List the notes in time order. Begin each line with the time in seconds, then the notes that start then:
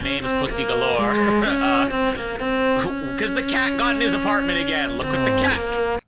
0.01 C#4
0.22 C4
0.50 A#3
0.98 G#3
1.45 C#4
1.90 C4
2.15 A#3
2.39 C4
2.85 C#4
5.02 C4
5.53 A#3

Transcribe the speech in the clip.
name is Pussy Galore, because the cat got in his apartment again. Look what the cat